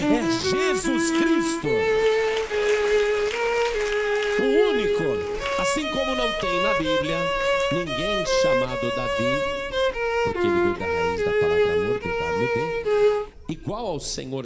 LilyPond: \new Staff \with { instrumentName = "violin" } { \time 4/4 \tempo 4 = 145 d'8 e'8 fis'4 e'2 | a'2 gis'2 | ais'4 gis'2.~ | gis'4 cis''4 dis''4. cis''8~ |
cis''8 c''8 cis''2 dis''4 | c''4 cis''2~ cis''8 c''8 | ais'4 f'4 ais'4 gis'4~ | gis'4 ais'2 gis'4 | }